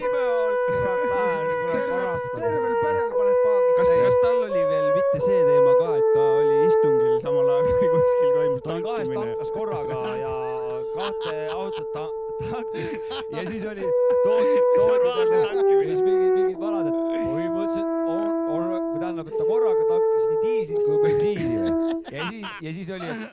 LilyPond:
\new Staff \with { instrumentName = "horn" } { \time 4/4 \tempo 4 = 87 b'2.~ b'8 ais'8~ | ais'8 b'2 cis''4 b'8~ | b'8 a'2 b'4.~ | b'8 a'2.~ a'8~ |
a'1 | b'2 a'8 g'8 fis'4 | e'1 | a'2 gis'4 e'4 | }